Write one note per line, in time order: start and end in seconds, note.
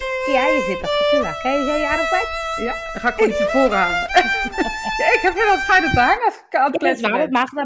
0.00 0.82 C5
0.84 1.21 D5
1.21 3.27 E5
3.30 3.48 D5
3.48 3.68 E5
3.70 4.08 F5
4.08 4.49 G5
4.52 5.34 A5
5.36 6.18 G5